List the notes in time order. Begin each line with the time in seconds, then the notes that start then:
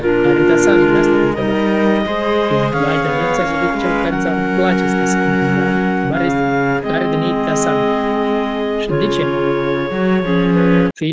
0.00 A#2 D4 F4 A#4
0.69 G#3
1.33 G3 D#4 A#4 D#5
2.04 G#3 G#4 C5
2.71 C#4 C#5 F5
3.05 B3
3.41 A#3 C#4
3.73 G#3 B4
4.08 F#3 A#4 F#5
6.13 C#3 G#4 F5
6.81 G#3 C4 D#5
8.87 C#3 F4 C#5
9.90 F#3 F#4
10.22 F3 C#4 G#4
10.54 B4